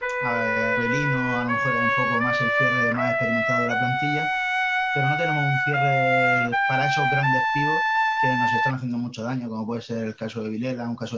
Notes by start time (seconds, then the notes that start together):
0.01 B4
1.47 C#5
2.19 D5
2.97 E5
3.69 F#5
5.73 F5
6.51 G5
7.23 A5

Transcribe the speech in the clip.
A Belino a lo mejor es un poco más el cierre más experimentado de la plantilla, pero no tenemos un cierre para esos grandes pivots que nos están haciendo mucho daño, como puede ser el caso de Vilela, un caso